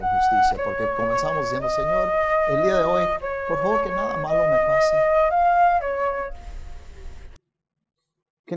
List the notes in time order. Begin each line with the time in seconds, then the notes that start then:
0.00 F#5
0.56 C#5
1.60 D#5
3.21 C#5
4.26 D#5
5.30 F5
5.80 C#5